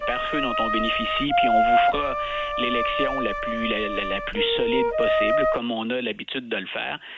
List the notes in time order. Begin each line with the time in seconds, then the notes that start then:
0.00 D#5
1.29 F5
1.92 D5
4.34 A#4
4.91 D#5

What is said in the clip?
pare-feux dont on bénéficie, puis on vous fera l'élection la plus la, la, plus solide possible, comme on a l'habitude de le faire.